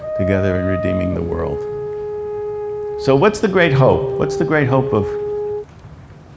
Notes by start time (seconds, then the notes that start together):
0.00 D#5
1.14 G#4
3.41 G4
4.54 G#4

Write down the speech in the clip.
together in redeeming the world. So, what's the great hope? What's the great hope of,